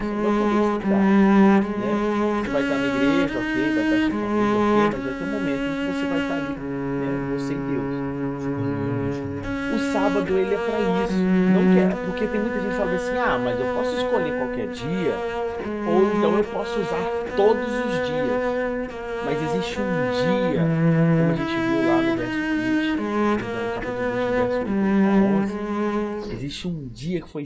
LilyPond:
\new Staff \with { instrumentName = "cello" } { \time 4/4 \tempo 4 = 73 gis4 g4 gis4 cis'4 | dis'4 gis4 cis'2 | cis2.~ cis8 cis'8~ | cis'8 ais4 fis4 b4.~ |
b2 ais4 gis4 | ais4 b2 ais4 | b4 e4 e'4 dis'4 | gis8 ais8 b4 g4 gis4 | }